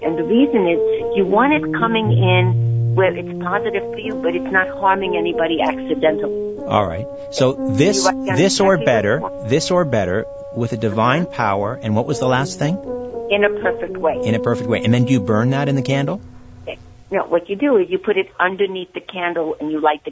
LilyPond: \new Staff \with { instrumentName = "tuba" } { \time 4/4 \tempo 4 = 119 ais4. a8 ais8 fis8 dis8 f8 | ais,2 f4 ais4 | c'4 cis'4 gis8 ais8 c'4 | gis4 cis'2 c'4~ |
c'4 cis'2.~ | cis'1 | ais8 fis8 cis'8 b8 ais8 gis8 ais8 fis8 | b1 | }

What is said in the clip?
And the reason is you want it coming in where it's positive for you, but it's not harming anybody accidentally. All right. So this this or exactly what you better, this or better with a divine uh-huh. power and what was the last thing? In a perfect way. In a perfect way. And then do you burn that in the candle? No, what you do is you put it underneath the candle and you light the